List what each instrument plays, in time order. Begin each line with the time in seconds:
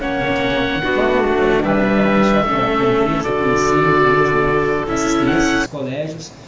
0.00 cello A#3, viola C#4, clarinet C#5, oboe F#5
0.82 cello B3, viola D4, clarinet F#4
1.24 cello A3
1.63 cello G3, clarinet B4, oboe E5
2.43 cello A3, viola C#4, clarinet A4
3.23 cello D3, viola F#4, oboe D5
4.86 cello C#4, viola E4, oboe E5
5.26 oboe F#5